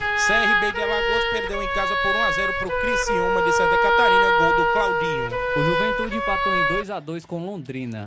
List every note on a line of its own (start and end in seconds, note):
0.00 0.74 G#4
0.74 1.50 A#4
1.52 2.66 C#5
2.68 3.06 B4
3.06 5.31 A#4
5.31 6.07 B4
6.10 6.83 C#5